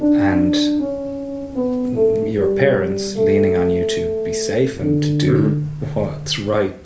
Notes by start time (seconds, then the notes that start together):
0.00 D4
0.79 C#4
1.55 B3
1.95 A3
2.37 G3
3.15 A3
4.80 D3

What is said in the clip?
And your parents leaning on you to be safe and to do what's right